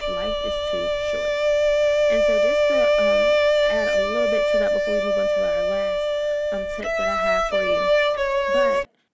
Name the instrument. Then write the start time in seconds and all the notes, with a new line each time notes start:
violin
0.00 D5
6.83 E5
7.51 D5
8.16 C#5